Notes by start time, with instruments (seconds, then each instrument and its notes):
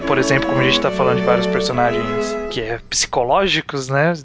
0.00 cello A3, viola C#4, violin E4 C#5
0.45 cello G#3, viola B3
0.84 cello F#3, viola A3, violin A4 D5
1.68 cello G#3, viola B3, violin G#4 E5